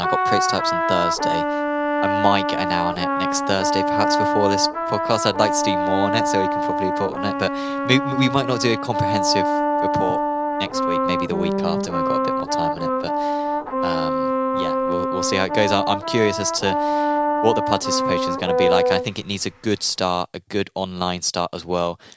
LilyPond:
\new Staff \with { instrumentName = "trombone" } { \time 4/4 \tempo 4 = 101 fis'4 e'4 d'2~ | d'4 cis'4 d'2 | e'4 d'2. | cis'2. d'4~ |
d'2 c'4 g4 | c'4 d'8 c'8 d'4 c'4~ | c'2 d'4 e'4 | d'2 c'4 b4 | }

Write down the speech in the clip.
I got prototypes on Thursday. I might get an hour on it next Thursday, perhaps before this podcast. I'd like to do more on it so we can probably report on it, but we, we might not do a comprehensive report next week. Maybe the week after when we've got a bit more time on it. But um, yeah, we'll we'll see how it goes. I- I'm curious as to what the participation is going to be like. I think it needs a good start, a good online start as well.